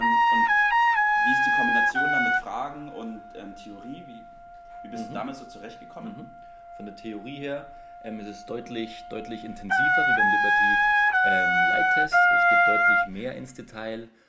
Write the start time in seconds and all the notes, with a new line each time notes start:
0.00 A#5
0.48 G#5
0.71 A#5
0.95 G#5
1.94 F#5
2.40 F5
9.69 F#5
10.17 G#5
11.12 F#5
12.11 F5